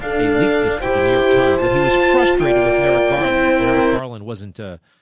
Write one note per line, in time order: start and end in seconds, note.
0.00 0.80 D4
0.00 0.81 D4
0.00 0.79 A4
0.00 0.81 F5
0.79 1.61 E4
0.79 1.59 G4
0.79 2.39 C5
0.79 1.57 G5
1.57 3.19 F4
1.57 2.37 F4
1.57 2.37 A5
2.37 3.17 A#3
2.37 3.20 D5
2.37 3.99 G5
3.19 3.99 C4
3.19 3.99 E4
3.19 3.59 C5
3.59 3.99 A#4